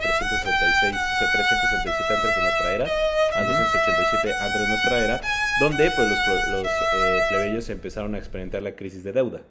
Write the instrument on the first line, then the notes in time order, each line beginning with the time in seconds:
violin
0.00 E5
0.20 F#5
0.45 G5
0.92 F#5
1.85 E5
2.85 D#5
3.31 E5
4.26 F#5
5.22 G#5
5.71 F#5
6.63 E5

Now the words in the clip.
366, 367 antes de nuestra era al 287 antes de nuestra era, donde pues los, los eh, plebeyos empezaron a experimentar la crisis de deuda.